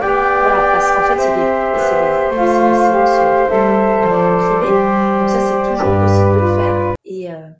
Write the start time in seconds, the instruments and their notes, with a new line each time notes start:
0.00 double bass B3, saxophone G4, flute D5 G5
1.16 double bass C4, flute C5 E5
1.77 double bass B3
2.30 double bass A3, saxophone F4, flute F5
2.89 saxophone G4
3.48 double bass G3, saxophone A4, flute E5
4.04 double bass F3, flute D5
4.64 double bass G3, saxophone G4
5.81 double bass G2, flute B4
6.36 saxophone F4